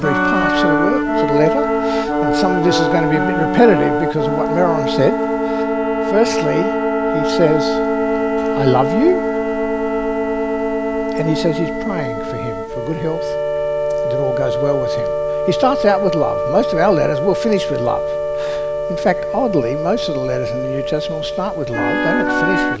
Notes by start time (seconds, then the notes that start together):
0.00 F#3 D4 F#4 D5
0.52 D3
1.04 A3 A4 E5
1.56 C#4
2.05 D3 D4 F#5
2.60 E3
3.12 F#3
3.60 D3
4.14 A3 C#4 E5
12.67 D3 F#4 D5
21.72 B2 D4 G#4
22.25 F#4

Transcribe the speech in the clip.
brief parts to the, word, to the letter, and some of this is going to be a bit repetitive because of what Meron said. Firstly, he says, I love you. And he says he's praying for him for good health and that all goes well with him. He starts out with love. Most of our letters will finish with love. In fact, oddly, most of the letters in the New Testament will start with love. They don't finish with